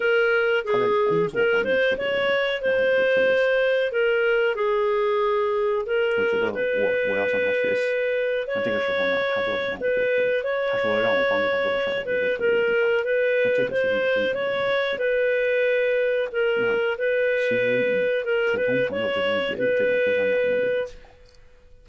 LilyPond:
\new Staff \with { instrumentName = "clarinet" } { \time 4/4 \tempo 4 = 92 ais'4 gis'4 ais'8 c''8 cis''4 | c''2 ais'4 gis'4~ | gis'4 ais'4 b'2~ | b'4 cis''2 b'4 |
cis''2~ cis''8 b'8 ais'4 | b'4 c''4 cis''4 b'4~ | b'4 ais'4 b'2 | ais'8 b'8 cis''4 b'2 | }